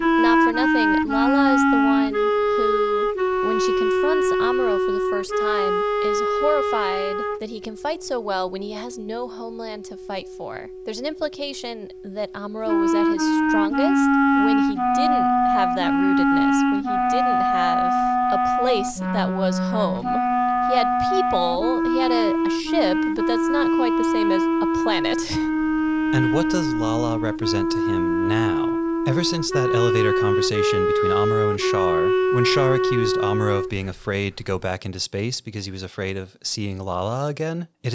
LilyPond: \new Staff \with { instrumentName = "clarinet" } { \time 4/4 \tempo 4 = 57 e'8 dis'8 cis'4 gis'4 fis'4~ | fis'4 gis'2 fis'4~ | fis'1 | e'8 dis'8 cis'4 b4 cis'4 |
b2 fis4 b4~ | b8 e'4 dis'8 e'2 | dis'2 e'2 | fis'4 gis'4 fis'2 | }